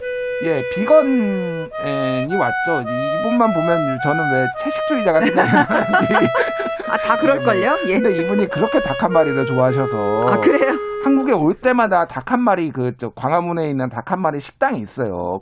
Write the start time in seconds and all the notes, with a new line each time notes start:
0.00 B4
1.70 D#5
2.28 F#5
2.83 D#5
3.41 E5
3.97 F#5
4.53 D#5
5.11 B4
5.37 F#5
5.67 E5
6.81 D#5
7.36 C#5
7.96 B4
8.48 C#5
9.07 A#4
9.65 G#4